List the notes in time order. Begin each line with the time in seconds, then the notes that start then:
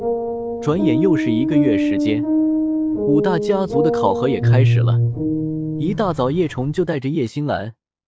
0.00 A#3
0.77 D#4
1.50 D4
2.22 D#4
2.95 G#3
3.70 A#3
4.40 A#2
5.16 D#3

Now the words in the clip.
转眼又是一个月时间。五大家族的考核也开始了。一大早，叶虫就带着叶星兰